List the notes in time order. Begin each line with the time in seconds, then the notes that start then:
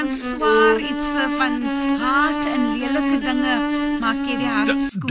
0.00 C4
0.20 B3
0.40 A3
0.80 D4
1.61 C#4
1.99 D4
2.80 C#4
3.21 D4
4.01 C#4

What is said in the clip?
van swaar iets van haat en lelike dinge maak jy die hart skoon.